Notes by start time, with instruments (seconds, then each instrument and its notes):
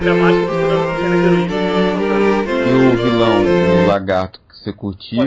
0.00 cello F3, viola F4, violin A4 C5
0.46 cello E3, viola G4, violin G4
0.75 violin A4
0.86 violin A#4
0.96 cello F3, viola F4
1.47 cello F#3, viola D4, violin A4 D5
1.97 cello G3, violin G4 A#4
2.44 cello A3, viola C4, violin F4 C5
2.94 cello A#3, viola A#3, violin D5
3.17 viola F4, violin A#4
3.43 cello F3, violin A4 C5
3.68 viola D#4